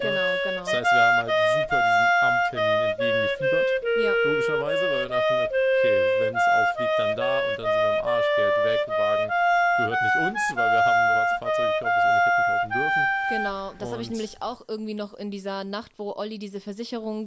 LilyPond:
\new Staff \with { instrumentName = "clarinet" } { \time 4/4 \tempo 4 = 142 cis''4. dis''8 f''4 dis''4 | f''2 dis''4 cis''4 | c''4 ais'2 cis''4 | dis''4 c''2 f''4 |
dis''4 cis''4 dis''4 d''4~ | d''4 dis''4 f''4. fis''8~ | fis''8 gis''8 f''2 dis''4 | f''2 g''2 | }